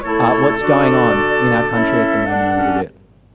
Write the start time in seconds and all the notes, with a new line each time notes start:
0.00 A3 E4 A4 C#5
0.59 D3 F#4 D5
1.70 C#4 E4 E5
2.26 D4 F#5
2.55 C#4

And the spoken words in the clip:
uh, what's going on in our country at the moment a little bit.